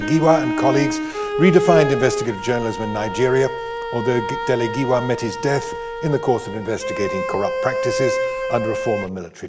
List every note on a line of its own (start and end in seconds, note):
0.00 1.12 D#4
1.12 2.25 G#4
2.28 6.79 A#4
6.79 9.05 C5